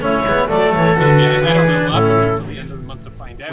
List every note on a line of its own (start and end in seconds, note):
0.00 0.24 A3
0.00 0.24 C#4
0.00 0.49 E4
0.00 0.49 C#5
0.25 0.48 G#3
0.25 0.48 B3
0.48 0.74 F#3
0.48 0.95 A3
0.48 1.42 A4
0.48 0.72 D5
0.73 0.98 E3
0.73 0.97 C#5
0.95 1.44 D3
0.95 1.43 F#4
0.95 1.93 B4
1.42 1.91 E3
1.42 1.67 E4
1.42 1.90 G#4
1.67 1.91 D4
1.91 2.38 A2
1.91 2.39 C#4
1.91 2.39 E4
1.91 2.42 A4